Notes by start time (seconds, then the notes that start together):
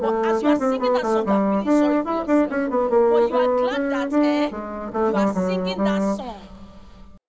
0.00 A3
0.41 D4
0.59 C4
0.78 B3
1.02 A3
1.25 G3
1.63 D4
2.04 E4
2.27 D4
2.50 C#4
2.70 B3
2.89 A#3
3.29 B3
3.70 C#4
4.10 D4
4.51 G#3
4.92 A3
5.13 G3
5.34 F#3
5.77 G3